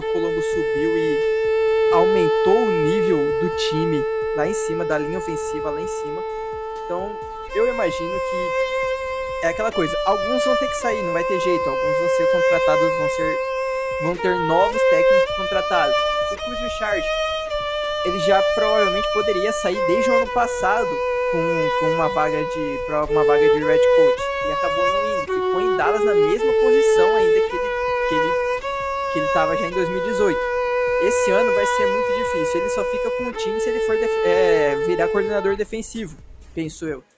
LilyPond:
\new Staff \with { instrumentName = "violin" } { \time 4/4 \tempo 4 = 54 a'1~ | a'2~ a'8. c''4~ c''16~ | c''8. d''4 c''2~ c''16~ | c''8. ais'8 c''8 d''4 dis''4 d''16~ |
d''4.~ d''16 c''8 b'4.~ b'16~ | b'8. a'8 b'8 cis''4 fis'8 gis'8 a'16~ | a'8. b'4 cis''4 b'4~ b'16~ | b'2 a'2 | }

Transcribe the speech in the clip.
O Colombo subiu e aumentou o nível do time lá em cima, da linha ofensiva lá em cima. Então, eu imagino que é aquela coisa. Alguns vão ter que sair, não vai ter jeito. Alguns vão ser contratados, vão ser, vão ter novos técnicos contratados. O Cruz Richard, ele já provavelmente poderia sair desde o ano passado com, com uma vaga de para uma vaga de red coach e acabou não indo, ficou em Dallas na mesma posição ainda que ele que ele que ele estava já em 2018. Esse ano vai ser muito difícil. Ele só fica com o time se ele for é, virar coordenador defensivo, penso eu.